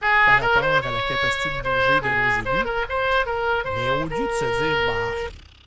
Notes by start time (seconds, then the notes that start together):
0.01 G#4
0.41 A#4
0.61 C5
0.81 C#5
1.63 C5
2.02 G#4
2.45 C5
2.65 A#4
2.89 C5
3.26 A#4
3.64 C5
4.10 A#4